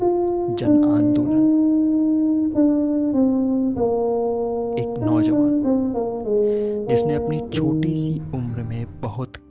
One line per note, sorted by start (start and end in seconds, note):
0.00 0.62 F4
0.64 1.25 D4
1.25 2.50 D#4
2.54 3.13 D4
3.13 3.75 C4
3.76 5.01 A#3
5.01 5.31 D#4
5.31 5.62 D4
5.64 5.93 C4
5.93 6.24 A#3
6.24 6.86 G#3
6.86 7.49 A#3
7.53 8.15 D#3